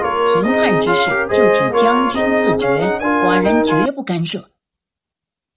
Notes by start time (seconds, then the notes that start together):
0.00 A#3 F4 A#4 C#5
0.42 C4 D#4 G#4 D#5
0.86 C#4 F4 F5
1.08 G4 A#4
1.28 G#3 G#4 C5 D#5
1.70 A#3 F4 A#4 C#5
2.14 C4 D#4 G#4 D#5
2.58 C#4 F5
2.79 D#4 F#5
2.99 D4 F4 A#4 G#5
3.44 D#4 G5
3.66 F4 G#5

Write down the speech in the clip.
平叛之事就请将军自决，寡人绝不干涉。